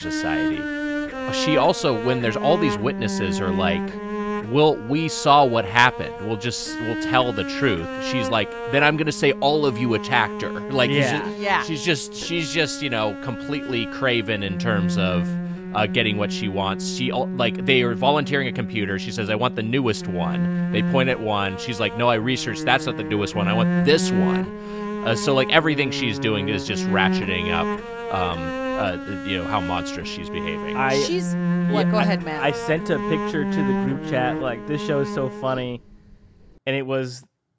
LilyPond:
\new Staff \with { instrumentName = "cello" } { \time 4/4 \tempo 4 = 54 dis'8 d'8 c'8 ais8 gis8 g4 gis8 | ais2 dis'8 cis'8 c'8 ais8 | gis2. cis'4~ | cis'4 f4 fis2~ |
fis2 f4 ais4 | dis4 f8 fis8 gis4 cis4 | fis8 gis8 ais8 c'8 cis'4 gis4 | f4 ais8 gis8 g8 dis8 gis4 | }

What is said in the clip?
Society, she also when there's all these witnesses are like, "Well, we saw what happened. We'll just we'll tell the truth." She's like, "Then I'm gonna say all of you attacked her." Like, she's Yeah. just- Yeah. she's just she's just you know completely craven in terms of uh, getting what she wants. She al- like they are volunteering a computer. She says, "I want the newest one." They point at one. She's like, "No, I researched. That's not the newest one. I want this one." Uh, so like everything she's doing is just ratcheting up. Um, uh, you know how monstrous she's behaving. I she's what Yeah, go I- ahead matt I sent a picture to the group chat like this show is so funny, and it was